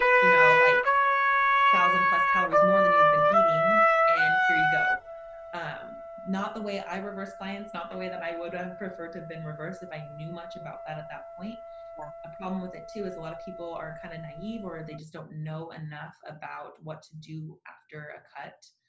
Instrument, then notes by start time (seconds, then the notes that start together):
trumpet
0.00 B4
0.84 C#5
2.51 D5
3.33 E5
4.17 F#5
4.99 E5